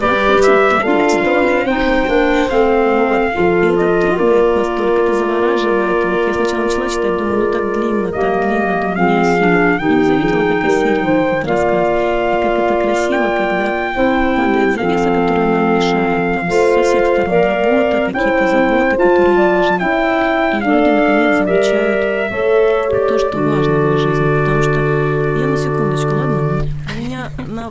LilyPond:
<<
  \new Staff \with { instrumentName = "trumpet" } { \time 4/4 \tempo 4 = 72 d''8 e''8 f''4 g''4 f''4~ | f''8 dis''8 d''2.~ | d''4.~ d''16 dis''4 f''4 g''16~ | g''4.~ g''16 f''2 g''16~ |
g''4.~ g''16 f''2~ f''16~ | f''4.~ f''16 g''4 a''4 g''16~ | g''8. f''4 e''4.~ e''16 d''8~ | d''1 | }
  \new Staff \with { instrumentName = "horn" } { \time 4/4 b'4 a'8 b'8 c''2 | a'4 ais'2.~ | ais'2~ ais'8. gis'4 g'16~ | g'16 gis'8 ais'8 c''8 d''2~ d''16~ |
d''8. c''8 g'8 a'2 c''16~ | c''8. d''4 c''4. d''8 e''16~ | e''8. d''2 cis''4~ cis''16 | a'1 | }
  \new Staff \with { instrumentName = "clarinet" } { \time 4/4 g'4 f'4 dis'8 d'8 c'4 | f'1~ | f'4.~ f'16 ais4 c'8 d'8 dis'16~ | dis'4.~ dis'16 f'2~ f'16~ |
f'8. e'4 c'2 f'16~ | f'8. ais'4 e'4 f'4 e'16~ | e'8. a'4 ais'4 a'8. g'8 | fis'1 | }
  \new Staff \with { instrumentName = "tuba" } { \time 4/4 g4 d'4 c'8 ais8 a4 | f4 ais2.~ | ais8. gis4 g4 f4 dis16~ | dis16 f8 g8 dis8 ais2~ ais16~ |
ais8. c'4 f2 a16~ | a8. ais8 c'8 cis'8 c'8 f'4 cis'16~ | cis'8. d'4 g4 a4~ a16 | d1 | }
>>